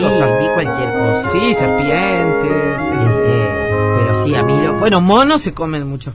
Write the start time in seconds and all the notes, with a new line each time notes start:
0.00 G#3 D#4 C5 G#5
0.63 A#3 C#4 A#4 F#5
0.92 C4 D#4
1.22 C#4 F4 G#4 F5
1.54 C4 D#4
1.83 A#3 C#4 A#4
2.17 G#3
2.47 F#3 D#5
2.77 D#3 F#4 F5
2.92 F#5
3.06 G#3 G#4 D#5
3.67 G#2 C4
4.01 F#4
4.29 C#3 G#3 F4 C#5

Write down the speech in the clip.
vi, cosa. Vi cualquier cosa. sí, serpientes. Este, Este, pero sí, a mí lo. Bueno, monos se comen en muchos